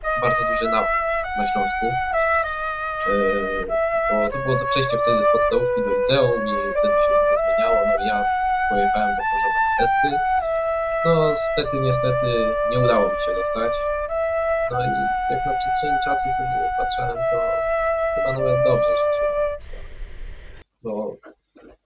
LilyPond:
\new Staff \with { instrumentName = "flute" } { \time 4/4 \tempo 4 = 98 dis''4 e''4 fis''4. e''8 | dis''2 e''4 cis''4 | d''4 b'4 cis''4 d''4 | e''4 fis''2 a''4 |
g''8 fis''8 e''2 d''4~ | d''2. e''4 | fis''1 | e''2 d''2 | }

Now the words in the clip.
bardzo duży nabór na Śląsku. Yy, bo to było to przejście wtedy z podstawówki do liceum i wtedy się dużo zmieniało, no i ja pojechałem do Chorzowa na testy. No niestety, niestety nie udało mi się dostać. No i jak na przestrzeni czasu sobie patrzałem, to chyba nawet dobrze, że się tam nie dostałem. Bo